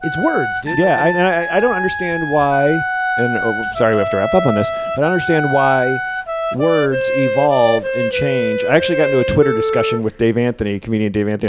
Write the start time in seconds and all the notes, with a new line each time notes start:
0.00 F#5
0.65 A5
1.28 G#5
2.50 F#5
3.74 E5
5.00 F#5
6.25 E5
6.57 D5
6.90 C5
7.49 D5
7.82 C5
8.11 B4
8.76 C5
9.39 A4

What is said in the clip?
It's words, dude. Yeah, I, and I, I don't understand why. And oh, sorry, we have to wrap up on this. But I understand why words evolve and change. I actually got into a Twitter discussion with Dave Anthony, comedian Dave Anthony.